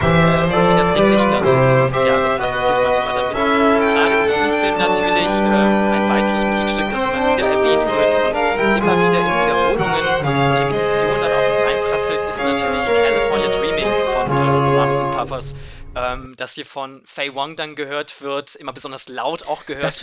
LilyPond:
<<
  \new Staff \with { instrumentName = "violin" } { \time 4/4 \tempo 4 = 126 e''4 d''2 c''4 | e''4 dis''2 e''4 | g''4 fis''8 g''8 a''4 g''4~ | g''1~ |
g''8 dis''4 f''8 g''8 gis''4.~ | gis''8 fis''4 f''4 dis''4.~ | dis''2 f''2 | dis''2 cis''2 | }
  \new Staff \with { instrumentName = "violin" } { \time 4/4 c''2 b'4 g'4 | c''4 b'2 a'4~ | a'2. b'4~ | b'2~ b'8 c''4 g'8~ |
g'8 c''4 ais'4 gis'4 cis''8 | c''8 ais'8 c''8 cis''4 c''4.~ | c''2 cis''2~ | cis''4 c''4 gis'2 | }
  \new Staff \with { instrumentName = "trombone" } { \time 4/4 g'4 a'4 g'8 f'8 e'4 | g'4 fis'2 e'4~ | e'4 d'2.~ | d'2~ d'8 c'8 d'8 dis'8~ |
dis'4. d'8 e'8 f'4.~ | f'8 fis'4 gis'2~ gis'8~ | gis'2. ais'4~ | ais'4 gis'8 fis'8 f'2 | }
  \new Staff \with { instrumentName = "double bass" } { \time 4/4 e4 f4 g4 c4 | c'4 b2 cis'4~ | cis'4 d'4 fis4 g4~ | g2~ g8 c'4. |
ais8 gis4. g8 f4 ais8~ | ais8 dis4 cis4 gis4.~ | gis2 cis'8 c'8 ais8 gis8 | fis4 gis4 cis2 | }
>>